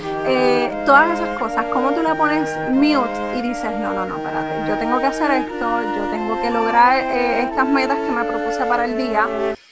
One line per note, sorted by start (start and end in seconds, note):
0.00 0.68 D#3
0.00 1.37 D#4
0.00 0.70 G4
0.00 0.70 G5
0.70 1.38 G#3
0.70 1.40 C5
0.70 2.06 F5
1.39 2.07 A#3
1.39 2.05 D4
1.39 2.73 A#4
2.05 2.75 D#3
2.05 3.42 D#4
2.05 2.74 G5
2.73 3.39 G#3
2.73 3.41 C5
2.73 4.11 F5
3.39 4.08 A#3
3.39 4.10 D4
3.39 6.15 A#4
4.10 4.79 D#3
4.10 5.45 D#4
4.10 5.12 G5
4.80 5.48 D#4
5.12 5.47 G#5
5.45 6.18 D4
5.45 6.81 F4
5.45 6.16 A#5
6.15 7.53 C4
6.15 6.49 C5
6.15 6.84 A5
6.49 6.81 D5
6.81 8.18 E4
6.81 7.15 C5
6.81 7.50 G5
7.15 7.49 A#4
7.50 8.18 C#4
7.50 9.21 A4
7.50 8.18 A5
8.18 8.87 D4
8.18 8.87 F5
8.87 9.55 A3
8.87 9.55 C#4
8.87 9.55 E5
9.22 9.55 G4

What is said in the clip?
eh, todas esas cosas, ¿cómo tú le pones mute y dices, no, no, no, espérate, yo tengo que hacer esto, yo tengo que lograr eh, estas metas que me propuse para el día?